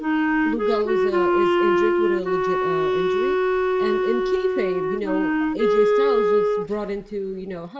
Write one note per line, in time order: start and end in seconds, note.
0.00 0.56 D#4
0.56 0.83 G#4
0.84 1.10 F#4
1.10 2.21 F4
2.22 5.00 F#4
5.01 5.56 D#4
5.56 6.67 G#4